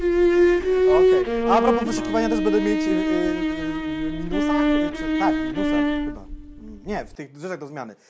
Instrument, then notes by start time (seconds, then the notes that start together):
viola
0.00 F4
0.62 F#4
1.26 A#3
1.85 D#4
4.31 D4
4.92 D#4
5.54 D4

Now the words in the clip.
Okej. A propos No. wyszukiwania też będę mieć w, w, w minusach? Czy, tak, w minusach chyba. Mm, Nie, w tych rzeczach do zmiany.